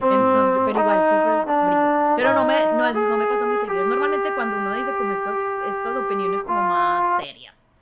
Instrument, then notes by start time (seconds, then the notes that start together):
trombone
0.00 C4
0.76 D#4
1.46 D4
2.22 D#4
2.94 G#4
3.67 G4
6.47 F4